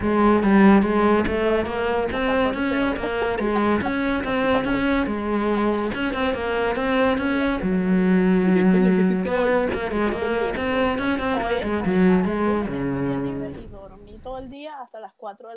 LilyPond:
\new Staff \with { instrumentName = "cello" } { \time 4/4 \tempo 4 = 142 gis4 g4 gis4 a4 | ais4 c'4 cis'4 ais4 | gis4 cis'4 c'4 cis'4 | gis2 cis'8 c'8 ais4 |
c'4 cis'4 fis2~ | fis2 b4 ais8 gis8 | ais4 c'4 cis'8 c'8 ais8 gis8 | fis4 gis4 cis2 | }